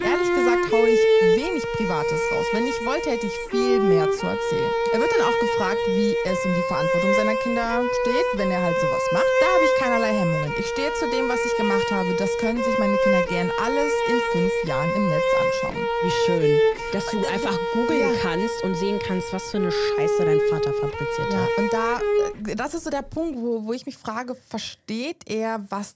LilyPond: \new Staff \with { instrumentName = "violin" } { \time 4/4 \tempo 4 = 86 f'4 a'4 ais'2~ | ais'4 g'4 ais'2~ | ais'4 c''2 b'4 | c''2. ais'4~ |
ais'2 c''4 ais'4~ | ais'4 c''4. ais'4 a'8 | ais'1 | gis'2 ais'4. gis'8 | }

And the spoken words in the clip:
Ehrlich gesagt haue ich wenig Privates raus. Wenn ich wollte, hätte ich viel mehr zu erzählen. Er wird dann auch gefragt, wie es um die Verantwortung seiner Kinder steht, wenn er halt sowas macht. Da habe ich keinerlei Hemmungen. Ich stehe zu dem, was ich gemacht habe. Das können sich meine Kinder gern alles in fünf Jahren im Netz anschauen. Wie schön, dass du äh, einfach googeln ja kannst und sehen kannst, was für eine Scheiße dein Vater fabriziert ja, hat. Und da, das ist so der Punkt, wo, wo ich mich frage, versteht er, was